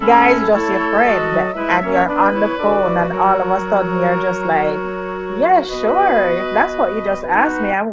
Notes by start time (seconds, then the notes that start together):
0.00 A2 C#4 E4 A4
0.51 A3 E4 A4 C#5
1.02 G#3 F#4 D#5
1.31 F#3
1.53 G#3 E4 B4 E5
1.82 A#3 C#4 C#5
2.03 B3 D4 B4 D5
2.32 E4 C#5
2.57 D3 F#4 D5
2.82 E3
3.10 F#3 A#4 C#5
5.67 B2 B4 D#5
7.21 B4
7.28 D#4 F#4